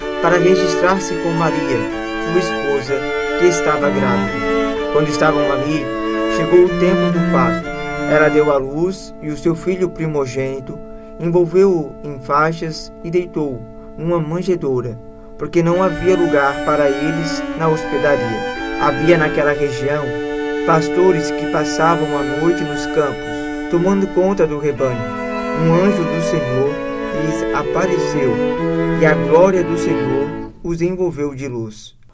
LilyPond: <<
  \new Staff \with { instrumentName = "violin" } { \time 4/4 \tempo 4 = 63 d''4 a''4 g''4 f''4 | e''4 d''4 cis''4 d''8 e''8 | f''4 e''2.~ | e''1~ |
e''8 fis''2 g''4.~ | g''8 fis''2.~ fis''8~ | fis''2 e''4 d''4 | cis''4 b'2 a'4 | }
  \new Staff \with { instrumentName = "violin" } { \time 4/4 a'4. b'8 cis''4 a'4 | ais'8 a'4 g'8 a'2~ | a'1~ | a'1~ |
a'2~ a'8 b'4 a'8~ | a'1~ | a'2 b'2~ | b'8 a'4. gis'4 e'4 | }
  \new Staff \with { instrumentName = "viola" } { \time 4/4 fis'4 e'2 d'4~ | d'8 cis'8 d'4 e'4 f'8 e'8 | d'4 cis'2.~ | cis'1~ |
cis'8 d'2. e'8~ | e'8 d'2.~ d'8~ | d'2 b2 | cis'8 e'8 fis'8 b8 e'8 d'8 cis'4 | }
  \new Staff \with { instrumentName = "cello" } { \time 4/4 d'4 cis'4 a4 d'4 | g8 a8 ais4 a4 f4 | d4 a2.~ | a1~ |
a8 d'4 cis'4 b4 cis'8~ | cis'8 d'2.~ d'8~ | d'2 gis2 | a4 d4 e4 a,4 | }
>>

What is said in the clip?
para registrar-se com Maria, sua esposa, que estava grávida. Quando estavam ali, chegou o tempo do parto. Ela deu à luz e o seu filho primogênito envolveu-o em faixas e deitou-o numa manjedoura, porque não havia lugar para eles na hospedaria. Havia naquela região pastores que passavam a noite nos campos, tomando conta do rebanho. Um anjo do Senhor lhes apareceu, e a glória do Senhor os envolveu de luz.